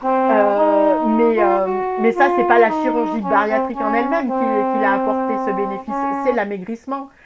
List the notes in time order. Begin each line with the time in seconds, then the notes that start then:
0.01 C4
0.54 D#4
1.33 F4
1.60 F#4
2.11 F4
2.65 D#4
3.19 C#4
3.46 C4
3.71 C#4
4.24 C4
5.84 C#4